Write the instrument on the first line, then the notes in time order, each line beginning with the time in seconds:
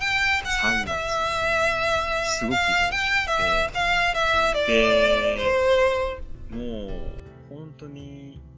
violin
0.00 G5
0.44 F#5
0.86 E5
2.50 F5
2.91 G5
3.27 E5
3.74 F5
4.14 E5
4.54 D5
5.37 C5